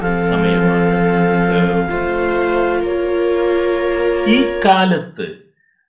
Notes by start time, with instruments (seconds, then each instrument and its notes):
0.00 cello F3, viola C4 A4, clarinet F5
1.89 cello A3, viola F4 C5
2.80 cello A#3, viola A#4, clarinet C#5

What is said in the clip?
സമയമാണ്. ഈ കാലത്ത്